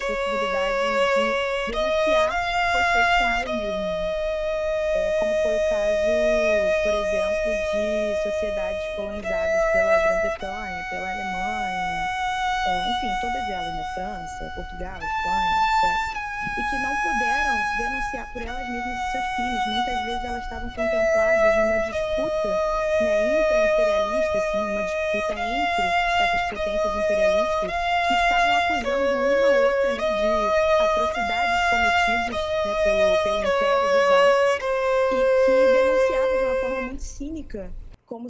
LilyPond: \new Staff \with { instrumentName = "violin" } { \time 4/4 \tempo 4 = 52 cis''4. dis''8 f''4 dis''4~ | dis''1 | e''4 fis''2.~ | fis''4 a''4 gis''2 |
fis''2 e''4 dis''4~ | dis''2 f''4 dis''4 | f''4 cis''4 dis''4 f''4 | dis''4 cis''4 c''2 | }